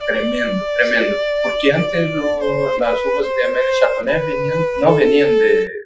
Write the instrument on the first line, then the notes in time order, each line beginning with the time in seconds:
violin
0.00 D5
2.40 C5
2.83 B4
3.22 C5
4.07 B4
4.86 A4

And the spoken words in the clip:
tremendo, tremendo. Porque antes lo- las uvas de Amelia Chardonnay venían, no venían de, de